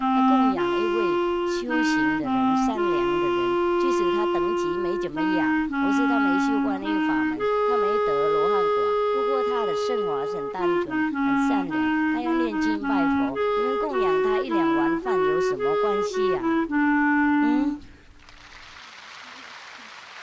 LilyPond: \new Staff \with { instrumentName = "clarinet" } { \time 4/4 \tempo 4 = 108 c'4 f'2 dis'4 | c'4 f'2.~ | f'4~ f'16 dis'4 cis'4.~ cis'16~ | cis'16 dis'4 gis'2~ gis'8.~ |
gis'2. f'8 dis'8 | cis'4 dis'4 e'8 dis'8 cis'4 | gis'4 fis'4 e'4 fis'4 | gis'4 fis'8 e'8 d'2 | }